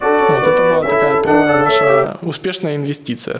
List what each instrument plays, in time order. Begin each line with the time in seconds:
0.00 tuba D4, trombone F#4, horn A4, trumpet D5
0.19 tuba C#4
0.41 tuba B3, horn B4
0.81 tuba C#4, trombone E4, horn A4, trumpet E5
1.25 trombone D4, tuba D4, trumpet F#5
1.44 trombone A4, horn D5
1.65 tuba A3, horn C#5, trumpet E5
1.87 trombone G4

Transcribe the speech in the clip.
Ну, вот это была такая первая наша успешная инвестиция.